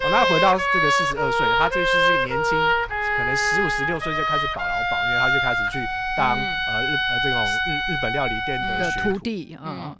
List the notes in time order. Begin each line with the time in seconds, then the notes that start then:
0.00 C5
0.57 C#5
1.16 A#4
1.70 C5
2.29 A#4
2.89 G#4
4.00 D#5
4.58 F5
5.71 F#5